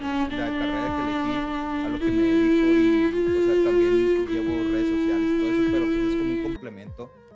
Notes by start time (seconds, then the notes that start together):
0.00 C#4
0.30 D4
2.01 E4
3.12 F4
4.28 E4